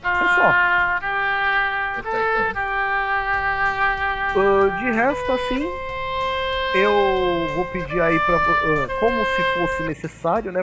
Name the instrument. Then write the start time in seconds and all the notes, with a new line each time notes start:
oboe
0.03 F4
1.01 G4
2.04 A4
2.54 G4
5.08 B4
5.59 C5
7.89 D5
8.88 C5